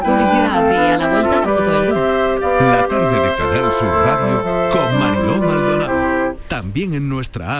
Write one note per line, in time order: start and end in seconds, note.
0.00 0.52 G3
0.00 0.26 E4
0.00 0.50 B4
0.00 0.48 G5
0.26 0.49 D4
0.49 0.74 A3
0.49 0.73 C4
0.49 0.98 A4
0.49 1.00 F5
0.74 0.97 B3
0.74 0.98 D4
0.97 1.43 C4
0.97 1.21 E4
0.97 1.24 G4
0.97 1.45 E5
1.21 1.44 F4
1.21 1.46 A4
1.43 1.91 G3
1.43 3.34 G4
1.43 1.94 B4
1.43 1.90 D5
1.90 2.41 C4
1.90 2.40 C5
1.90 2.38 E5
2.40 2.88 B3
2.40 2.88 D5
2.40 2.88 F5
2.88 3.36 C4
2.88 3.59 C5
2.88 3.37 E5
3.37 3.94 F4
3.37 4.92 A4
3.37 4.44 C5
3.59 4.42 E4
3.94 4.18 A3
4.20 4.42 G3
4.42 4.90 F3
4.42 5.41 C5
4.42 4.91 E5
4.91 5.87 G3
4.91 5.15 D4
4.91 5.13 D5
5.13 5.38 E4
5.13 5.37 C5
5.38 5.86 F4
5.38 5.86 B4
5.38 5.86 D5
5.86 6.35 C3
5.86 6.33 E4
5.86 6.34 G4
5.86 6.34 C5